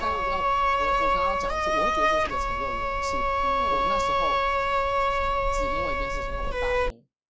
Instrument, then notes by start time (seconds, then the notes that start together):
viola
0.00 C#5
1.49 D#5
2.29 C#5
6.51 B4